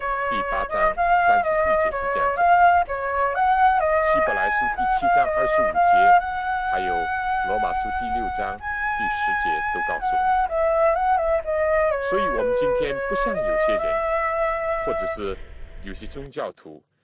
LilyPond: \new Staff \with { instrumentName = "flute" } { \time 4/4 \tempo 4 = 126 cis''4. dis''8 f''4 dis''4 | cis''4 f''4 cis''4 fis''4 | dis''4 gis''4 fis''8 f''8 dis''4 | f''4 fis''2.~ |
fis''2 gis''2~ | gis''4 fis''4 e''4 fis''8 e''8 | dis''4 cis''4 b'4 cis''4 | dis''4 e''2. | }